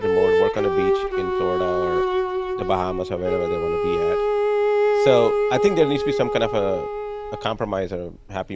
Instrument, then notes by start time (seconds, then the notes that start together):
violin
0.00 A4
0.57 G4
1.10 F#4
3.23 G#4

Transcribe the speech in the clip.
remote, work on a beach in Florida or the Bahamas or wherever they want to be at. So I think there needs to be some kind of a, a compromise or a happy